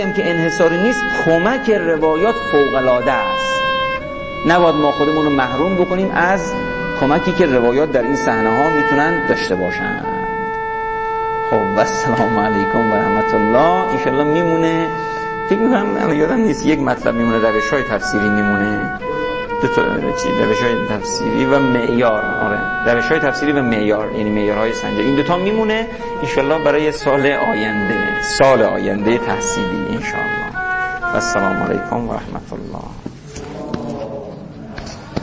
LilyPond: \new Staff \with { instrumentName = "oboe" } { \time 4/4 \tempo 4 = 60 gis'2 cis''4 c''4 | cis''2 b'2 | a'4. gis'8 a'2~ | a'1~ |
a'4 cis''4 fis'4 b'8 ais'8 | b'4 ais'4 fis'2 | b'2 ais'4 gis'4~ | gis'4 ais'4 gis'8 fis'8 f'4 | }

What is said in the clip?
هم که انحصاری نیست کمک روایات فوق العاده است. نباید ما خودمون رو محروم بکنیم از کمکی که روایات در این صحنه ها می‌تونن داشته باشند. خب و السلام علیکم و رحمت الله انشالله میمونه. فکر می‌کنم یادم نیست یک مطلب میمونه روش های تفسیری میمونه. دو تا روش های تفسیری و معیار آره. روش های تفسیری و معیار یعنی معیارهای سنجه این دوتا میمونه انشالله برای سال آینده سال آینده تحصیلی انشالله و السلام علیکم و رحمت الله